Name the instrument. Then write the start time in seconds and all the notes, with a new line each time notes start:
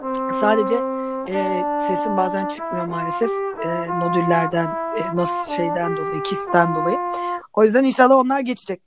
trombone
0.00 C4
1.29 D4
2.57 E4
2.89 F4
3.22 G4
3.55 E4
3.87 F4
4.52 E4
5.16 F4
5.47 D4
5.82 G4
6.46 F4